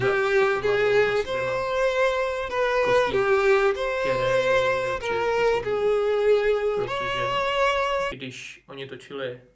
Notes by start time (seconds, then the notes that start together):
0.00 G4
0.62 G#4
1.25 C5
2.49 B4
3.11 G4
3.75 C5
5.00 A#4
5.64 G#4
6.87 C#5